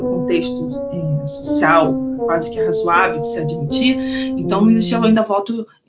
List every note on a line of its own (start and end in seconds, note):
0.00 0.70 B3
0.70 1.44 C#4
1.46 1.81 D4
1.81 2.18 C4
2.18 2.54 A#3
2.54 2.91 A3
2.93 3.67 A#3
3.69 4.42 C4
4.42 5.15 F3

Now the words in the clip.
o contexto é, social quase que razoável de se admitir, então não existia ainda voto